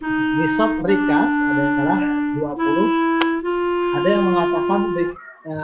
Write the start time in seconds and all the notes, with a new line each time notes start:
0.01 D#4
0.85 D4
2.56 E4
3.42 F4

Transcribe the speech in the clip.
nisab rikas adalah 20. Ada yang mengatakan eh,